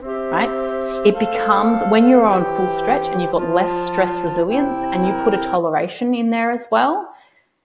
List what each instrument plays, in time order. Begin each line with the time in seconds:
0.00 bassoon C4, clarinet G4, oboe C5, flute E5
1.12 bassoon A3, clarinet A4, flute F5
2.23 bassoon E3, clarinet G4, flute G5
3.35 bassoon F3, clarinet F4, flute A5
4.47 bassoon C3, clarinet E4, flute G5
5.01 oboe A#4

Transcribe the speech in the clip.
right? It becomes when you're on full stretch and you've got less stress resilience and you put a toleration in there as well,